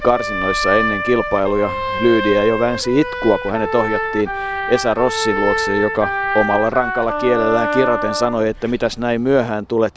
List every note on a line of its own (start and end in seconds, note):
0.00 1.41 D5
1.44 2.82 C5
2.82 3.52 B4
3.52 4.23 A4
4.25 4.95 G4
4.96 5.99 A4
5.99 6.70 G4
6.71 7.06 F#4
7.06 8.47 D4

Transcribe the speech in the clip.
karsinnoissa ennen kilpailuja. Lyydiä jo väänsi itkua, kun hänet ohjattiin Esa Rossin luokse, joka omalla rankalla kielellään kirjoiten sanoi, että mitäs näin myöhään tulet.